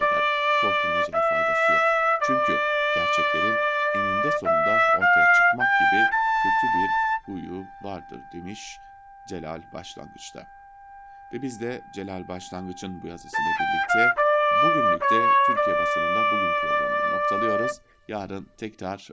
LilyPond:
\new Staff \with { instrumentName = "trumpet" } { \time 4/4 \tempo 4 = 108 d''2 e''2 | d''1 | e''4 f''4 g''4 a''4~ | a''4 g''2.~ |
g''1~ | g''1 | a''8 g''8 f''8 d''4. cis''4 | d''1 | }